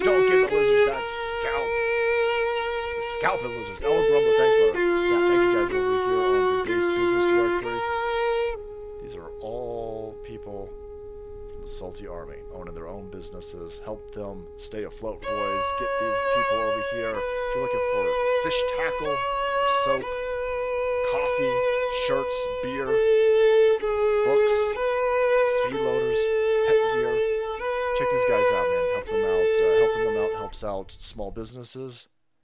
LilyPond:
\new Staff \with { instrumentName = "violin" } { \time 4/4 \tempo 4 = 63 fis'8 gis'8 ais'2. | a'4 f'4 fis'4 f'4 | ais'4 gis'2.~ | gis'1 |
cis''2 b'2 | cis''4 b'2. | a'4 gis'4 b'4 a'4~ | a'4 b'4. a'4. | }